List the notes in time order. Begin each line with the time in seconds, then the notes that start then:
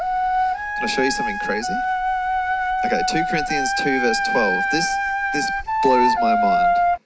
0.00 F#5
0.53 G#5
1.60 F#5
3.47 G5
5.66 A5
6.16 F5